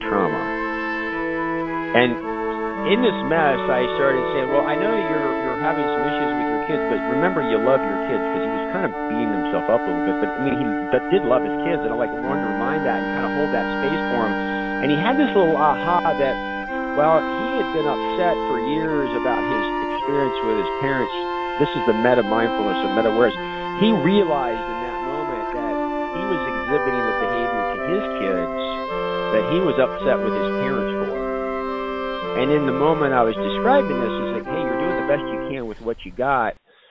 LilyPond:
<<
  \new Staff \with { instrumentName = "flute" } { \time 4/4 \tempo 4 = 54 c''4 b'4 cis''4 d''4 | e''4 fis''4 e''2 | fis''2. g''4~ | g''1 |
a''4 ais''2 a''4 | g''4 a''2. | g''8 f''8 e''4 d''2 | e''8 d''2~ d''8 c''4 | }
  \new Staff \with { instrumentName = "oboe" } { \time 4/4 a'4. gis'8 a'2~ | a'1~ | a'2. ais'4~ | ais'2 b'4 c''4~ |
c''4 d''4 c''2~ | c''2. d''4~ | d''4. c''4. b'4 | c''2 b'4 g'4 | }
  \new Staff \with { instrumentName = "clarinet" } { \time 4/4 e'2. fis'4 | e'4 d'4 cis'2 | d'1~ | d'2. e'4~ |
e'4 f'4 g'4 f'4 | e'4 f'2. | g'2 a'4 g'4~ | g'4 a'4 g'8 f'8 e'4 | }
  \new Staff \with { instrumentName = "bassoon" } { \time 4/4 a4 e4 a8 g8 fis8 e8 | d8 cis8 d4 a2 | d'2 d4 g4~ | g2. c'4 |
a4 d'4 e'4 f'4 | c'4 f4 f'8 e'8 d'8 c'8 | b4 c'4 f4 g4 | c'4 f4 g4 c4 | }
>>